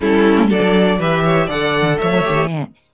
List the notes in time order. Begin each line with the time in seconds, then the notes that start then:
0.00 G3 C#4 E4 A4
0.48 F#3 D4 A4 D5
0.98 E3 G4 B4 E5
1.24 C#5
1.46 D3 A4 D5 F#5
1.98 A3 C#5 E5
2.24 G4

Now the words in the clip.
パリで、もう当時ね、